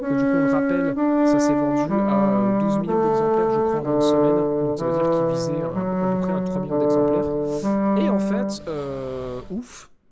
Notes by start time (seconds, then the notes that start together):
0.00 C#4
0.95 D4
1.88 G3
2.87 A3
3.82 D3
4.77 E3
5.74 F#3
6.68 D3
7.61 G3